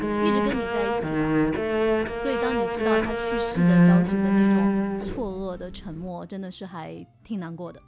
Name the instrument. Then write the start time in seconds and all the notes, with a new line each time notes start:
cello
0.00 G#3
0.52 A#3
1.02 D#3
1.56 A3
2.06 A#3
2.78 A3
3.04 A#3
3.55 F3
4.07 G3